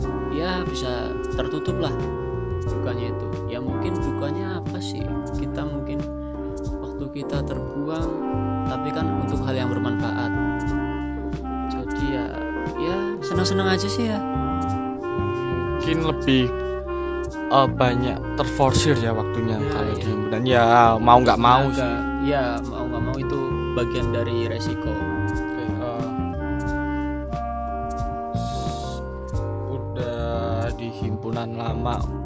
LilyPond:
\new Staff \with { instrumentName = "clarinet" } { \time 4/4 \tempo 4 = 66 fis'1 | e'4 d'2.~ | d'4 c'4. d'4.~ | d'8 c'8 d'8 dis'8 f'8 g'4 c'8~ |
c'8 f'4. fis'8 f'8 dis'8 cis'8 | dis'8 f'8 fis'8 gis'8 fis'8 f'8 dis'8 cis'8~ | cis'4 dis'8 f'4. dis'4~ | dis'8 c'8 d'4 ais2 | }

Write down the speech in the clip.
ya bisa tertutup lah dukanya itu. Ya mungkin dukanya apa sih? Kita mungkin waktu kita terbuang tapi kan untuk hal yang bermanfaat. Jadi ya ya senang-senang aja sih ya mungkin lebih uh, banyak terforsir ya waktunya Nah, kalau iya. di himpunan ya mau nggak mau Agak- sih ya mau nggak mau itu bagian dari resiko Oke, eh, udah di himpunan lama.